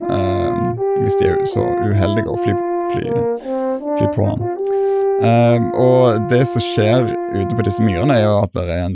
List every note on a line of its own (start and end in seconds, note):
0.00 0.76 F4
0.76 1.51 G4
1.51 1.89 F4
1.90 2.26 E4
2.26 3.02 F4
3.02 3.40 A#3
3.42 3.80 C4
3.80 4.16 D4
4.16 4.35 D#4
4.39 4.56 F4
4.56 5.31 G4
5.31 8.35 F4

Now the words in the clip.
uh, hvis de er så uheldige å fly, fly, fly på den. Uh, og det som skjer ute på disse myrene, er jo at det er en